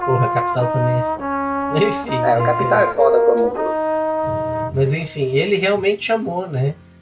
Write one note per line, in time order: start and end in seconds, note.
0.00 0.59 F4
0.60 1.18 D#4
1.18 2.07 C#4
2.07 2.37 D#4
2.38 2.95 F4
2.95 3.54 A#3
3.56 4.74 D#4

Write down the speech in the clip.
Porra, a capital também é foda. Mas, Enfim. É, o Capital é foda como um todo. Mas enfim, ele realmente chamou, né?